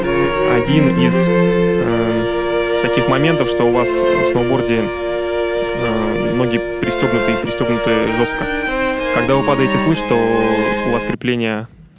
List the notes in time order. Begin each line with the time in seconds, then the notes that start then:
0.00 C#3 F4 A#4 C#5
0.32 D#3 F#4
0.65 F3 C4 C5
0.95 F4 A4
1.07 C4 G4
1.26 F4 A4
1.87 A#3 A#4 D5
3.72 A3 C5
4.35 A#3 A#4 D5
6.81 A3 C5 F5
7.43 A#3 A#4 D5
8.06 D#4 G5
8.39 D4
8.66 C4 C5
8.98 A#3 G#5
9.31 G#3 C#5 A#5
9.60 G3
9.92 G#3 C5 G#5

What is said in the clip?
один из э, таких моментов, что у вас в сноуборде э, ноги пристегнуты и пристегнуты жестко. Когда вы падаете с лыж, то у вас крепления